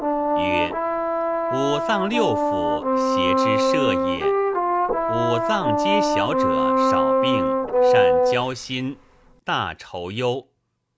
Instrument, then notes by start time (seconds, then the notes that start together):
trombone
0.00 D4
0.71 E4
2.11 D4
2.80 C4
4.20 G4
4.54 F4
4.92 E4
5.61 D4
6.28 C4
7.69 B3